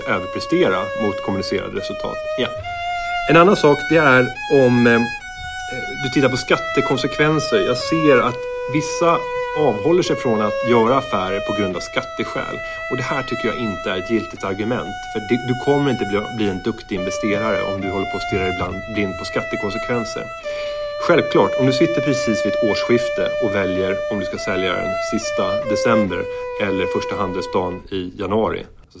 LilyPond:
\new Staff \with { instrumentName = "violin" } { \time 4/4 \tempo 4 = 69 cis''2 dis''4 f''4 | fis''4 gis''4 fis''4. e''8 | dis''4 cis''8 b'2 cis''8~ | cis''8 dis''4 e''2~ e''8~ |
e''8 fis''2. d''8~ | d''8 f''4 e''2 d''8~ | d''1 | e''4 d''8 c''8 b'2 | }